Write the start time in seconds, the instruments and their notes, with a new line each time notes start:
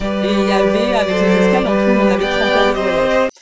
0.00 cello G3, viola G4, violin B4 D5
1.07 cello F#3, viola A4, violin C5
1.64 cello G3, viola G4, violin B4
2.19 cello B3, violin D5 G5
2.74 cello C4, violin C5 D#5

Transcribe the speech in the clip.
Et il y avait, avec les escales, en tout, on avait 30 heures de voyage.